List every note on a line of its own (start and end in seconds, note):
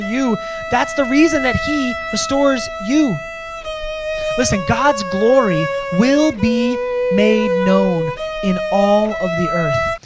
0.00 3.64 E5
3.64 4.52 D#5
4.52 6.34 C#5
6.38 8.16 B4
8.16 9.07 D#5
9.10 9.98 E5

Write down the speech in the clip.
you. That's the reason that He restores you. Listen, God's glory will be made known in all of the earth.